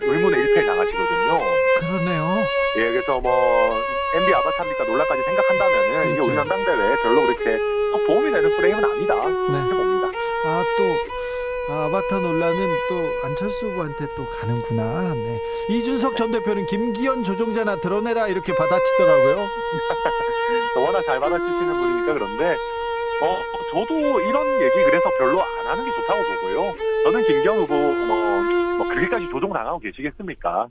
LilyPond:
\new Staff \with { instrumentName = "violin" } { \time 4/4 \tempo 4 = 65 gis'4 ais'8 c''8 cis''4. c''8 | cis''4 c''2 ais'4 | gis'2 fis'4 ais'4 | b'2. ais'4~ |
ais'1 | c''4 ais'2 f'4 | ais'2 c''4. ais'8~ | ais'4 a'4 f'2 | }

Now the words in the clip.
의문의 일패를 당하시거든요. 그러네요. 예, 그래서 뭐 MB 아바타입니까 논란까지 생각한다면은 이게 그렇죠. 우리 전당대회에 별로 그렇게 꼭 도움이 되는 프레임은 아니다. 네. 이렇게 봅니다. 아, 또, 아, 아바타 논란은 또 안철수 후보한테 또 가는구나. 네. 이준석 전 대표는 김기현 조종자나 드러내라 이렇게 받아치더라고요. 워낙 잘 받아치시는 분이니까 그런데 어 저도 이런 얘기 그래서 별로 안 하는 게 좋다고 보고요. 저는 김기현 후보 뭐, 뭐 그렇게까지 조종 당하고 계시겠습니까?